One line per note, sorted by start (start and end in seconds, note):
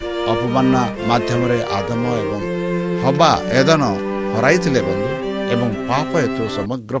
0.00 0.47 A#3
0.00 0.48 F4
0.00 0.94 A#4
0.00 0.47 D5
0.47 0.94 G3
0.47 0.95 G4
0.47 0.94 D#5
0.94 1.42 A3
0.94 1.66 F4
0.94 1.63 C5
0.94 1.19 F5
1.19 1.42 D#5
1.43 1.91 A#3
1.43 1.91 D5
1.63 1.78 G4
1.63 2.35 A#4
1.79 1.90 G#4
1.91 2.38 D#3
1.91 2.38 G4
1.91 3.31 C5
2.38 3.35 F3
2.38 3.33 F4
2.38 3.81 A4
3.31 3.79 F#3
3.31 4.75 D4
3.31 3.78 D5
3.79 4.51 G3
3.79 6.66 G4
3.79 4.76 B4
4.52 4.76 F3
4.75 5.00 E3
4.75 5.46 C4
4.75 5.22 C5
5.00 5.23 C3
5.22 5.70 G3
5.22 5.69 D5
5.49 5.71 B3
5.71 6.66 C3
5.71 6.43 C4
5.71 6.66 E5
6.45 6.66 D4